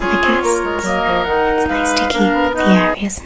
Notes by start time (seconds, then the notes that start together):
0.00 C#4 F4 G#4 C#5
0.22 C4
0.43 A#3 A#4
0.63 G#3
0.82 F#3 A#3 D#5
1.06 F3
1.24 D#3 D#4 F#5
1.67 G#3 B4 F5
2.12 A#3 D4 A#4
2.33 B3
2.52 D#4 F#4 D#5
2.74 G#4